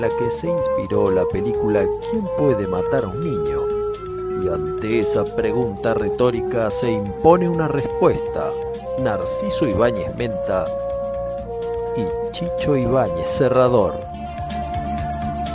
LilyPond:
\new Staff \with { instrumentName = "horn" } { \time 4/4 \tempo 4 = 136 ais'4 c''4 ais'4 gis'4~ | gis'8 ais'8 c''4 ais'4 gis'4~ | gis'4 fis'2 gis'4 | ais'4 gis'4 fis'4 b'4 |
ais'1 | c''2. cis''4~ | cis''2 ais'2 | c''1 | }